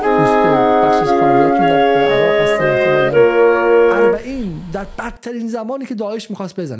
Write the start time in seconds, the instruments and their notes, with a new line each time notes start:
0.00 bassoon C4, horn D#4, clarinet G#4, flute G#5
0.53 flute F#5
1.03 bassoon C#4, horn F4, flute F5
1.58 horn G#4, clarinet C#5
2.08 bassoon G#3, flute D#5
2.59 horn F#4, clarinet C5
3.11 bassoon A#3, horn F4, clarinet A#4, flute C#5